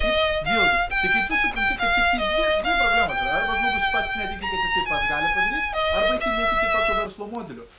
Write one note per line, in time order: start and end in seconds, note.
0.00 0.44 D#5
0.45 0.89 F5
0.90 1.30 G5
1.30 1.52 G#5
1.55 1.77 G5
1.78 2.18 F5
2.18 2.62 D#5
2.64 3.08 F5
3.08 4.40 G5
4.41 4.85 A#5
4.85 5.73 G#5
5.73 6.17 D#5
6.20 7.06 E5